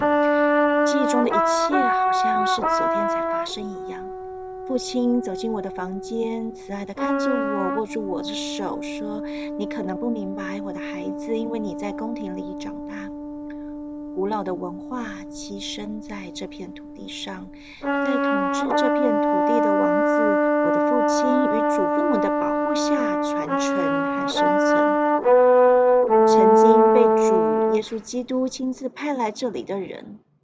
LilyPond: \new Staff \with { instrumentName = "trombone" } { \time 4/4 \tempo 4 = 69 d'4. e'8 fis'4 e'4 | fis'1 | cis'4 d'2.~ | d'1~ |
d'1~ | d'8 cis'4 d'2~ d'8~ | d'2. cis'4 | d'4 b4 a2 | }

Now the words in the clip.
记忆中的一切好像是昨天才发生一样。父亲走进我的房间，慈爱的看着我，握住我的手，说：“你可能不明白，我的孩子，因为你在宫廷里长大。古老的文化栖身在这片土地上，在统治这片土地的王子，我的父亲与祖父母的保护下传承和生存。”曾经被主耶稣基督亲自派来这里的人，